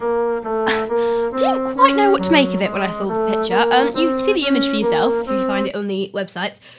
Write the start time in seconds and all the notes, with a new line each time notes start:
0.00 A#3
0.43 A3
0.88 A#3
1.31 C4
1.75 C#4
2.18 F#3
2.62 G#3
3.07 A3
3.48 A#3
3.93 C4
4.40 C#4
4.81 A#3
5.25 C4